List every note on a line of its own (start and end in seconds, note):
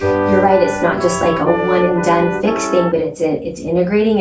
0.00 0.48 G2
0.00 0.48 B3
0.00 0.48 D4
0.00 0.49 G4
0.48 0.96 G3
0.48 0.96 D4
0.48 1.46 G4
0.48 0.97 B4
0.96 1.20 F#3
0.96 1.45 E4
0.96 1.45 C#5
1.21 1.45 E3
1.45 1.95 F#3
1.45 2.43 D4
1.45 1.96 A4
1.45 1.94 D5
1.95 2.92 G3
1.95 2.32 G4
1.95 2.45 B4
2.32 2.43 F#4
2.43 2.92 C#4
2.43 2.92 E4
2.43 2.92 A4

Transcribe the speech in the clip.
you're right. It's not just like a one and done fix thing, but it's a, it's integrating